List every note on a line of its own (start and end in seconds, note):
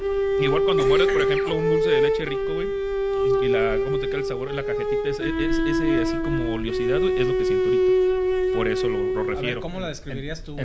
0.00 1.47 G4
1.47 2.22 A4
2.25 4.46 G4
4.46 5.20 G#4
5.20 6.67 E4
6.67 9.63 F#4